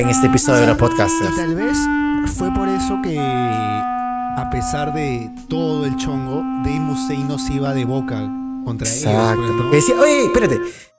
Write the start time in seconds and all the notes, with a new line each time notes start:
0.01 C4
0.41 D4
0.77 E4
1.55 D4
2.34 C4
3.12 B3
5.45 C4
9.15 F4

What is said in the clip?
en este episodio de los Y podcasters. tal vez fue por eso que, a pesar de todo el chongo, Dave Mustaine no se iba de boca contra ellos. Exacto. pues, ¿no? Porque decía, oye, espérate.